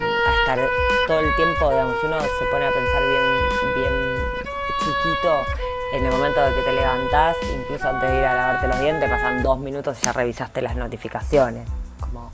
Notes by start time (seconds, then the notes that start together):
0.00 A#4
0.56 B4
1.09 C#5
1.69 A#4
2.22 B4
4.44 C#5
5.58 B4
7.79 F#4
8.88 G#4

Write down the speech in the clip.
a estar todo el tiempo, digamos, si uno se pone a pensar bien, bien chiquito, en el momento de que te levantás, incluso antes de ir a lavarte los dientes, pasan dos minutos y ya revisaste las notificaciones.